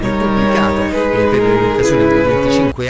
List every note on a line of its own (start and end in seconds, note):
0.00 0.91 G3
0.00 1.82 D#4
0.00 0.91 A#4
0.00 0.91 C#5
0.91 1.79 G#3
0.91 2.72 G#4
0.91 1.37 B4
1.37 1.82 A#4
1.79 2.70 C#3
1.79 2.28 E4
1.79 2.72 B4
2.28 2.72 C#4